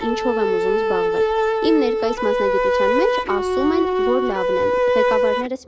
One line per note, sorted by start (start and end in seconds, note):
0.00 2.16 A4
2.16 3.25 B4
3.27 4.34 F#4
4.34 5.43 B4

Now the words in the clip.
ինչով եմ ուզում զբաղվել։ Իմ ներկայիս մասնագիտության մեջ ասում են, որ լավն է։ Ղեկավարներս